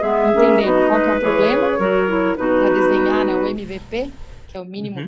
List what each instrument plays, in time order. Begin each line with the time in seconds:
0.00 bassoon G#3, clarinet B3 G#4, flute E5
0.32 bassoon A#3, clarinet C#4
0.60 bassoon B3, clarinet D#4 F#4, flute D#5
0.90 bassoon G#3, clarinet B4
1.20 bassoon E3, clarinet G#4, flute C#5
1.52 bassoon C#3
1.78 bassoon F#3, clarinet F#4 A#4
2.07 clarinet E4
2.36 bassoon B2, clarinet D#4 F#4, flute B4